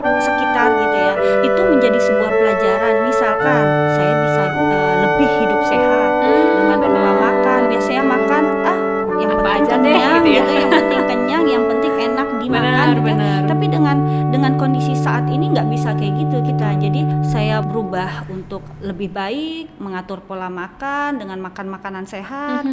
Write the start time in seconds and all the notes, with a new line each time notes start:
0.00 B3 D4 D5 G5
0.56 A3 F#5
1.15 G3 B4 E5
2.28 A3 A4 C#5
3.39 D3 D5 F#5
4.53 D4 A4
5.13 C#4
5.67 B3 B4
6.23 A3
6.82 G3 E5
7.93 C#4 A4
9.06 F#3 D4 D5
9.68 E5
10.21 G3 B4
11.33 A3 C#4 A4
12.47 D3 F#4 D5